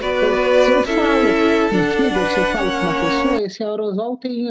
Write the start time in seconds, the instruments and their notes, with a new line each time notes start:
0.00 cello B3, viola F#4, violin B4 D5
0.85 cello C#4, viola E4, violin A4 E5
1.71 viola D4, cello D4, violin F#5
2.13 violin B4
2.56 cello A#3, viola C#4, violin C#5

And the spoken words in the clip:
Então, se eu falo contigo, ou se eu falo com uma pessoa, esse aerosol tem